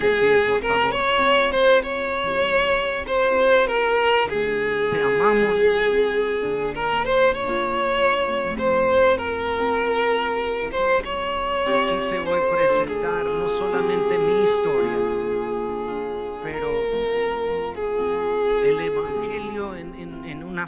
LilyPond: \new Staff \with { instrumentName = "violin" } { \time 4/4 \tempo 4 = 98 gis'4 ais'8 cis''4 c''8 cis''4~ | cis''4 c''4 ais'4 gis'4~ | gis'2. ais'8 c''8 | cis''2 c''4 ais'4~ |
ais'4. c''8 cis''2 | c''4 gis'2.~ | gis'2. ais'4~ | ais'4 gis'2. | }